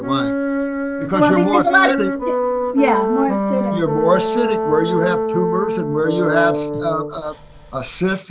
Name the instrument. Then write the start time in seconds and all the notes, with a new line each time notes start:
bassoon
0.00 C#4
1.12 D4
1.64 C#4
2.19 B3
2.75 A3
3.27 G3
3.84 A3
6.01 D3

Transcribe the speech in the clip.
Why? Because Well, you're more because a lot of- acidic. Yeah, more acidic. You're more acidic where you have tumors and where you have uh, uh, cysts